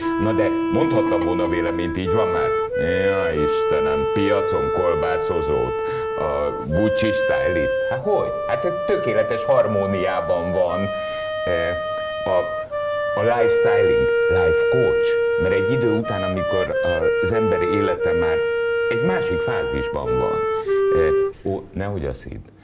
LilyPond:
\new Staff \with { instrumentName = "clarinet" } { \time 4/4 \tempo 4 = 90 e'2. a'4 | b'4 a'2.~ | a'2 c''2 | d''1 |
dis''2. d''4 | ais'1 | dis''8 d''8 c''8 ais'8 a'4 ais'4~ | ais'2 a'4 g'4 | }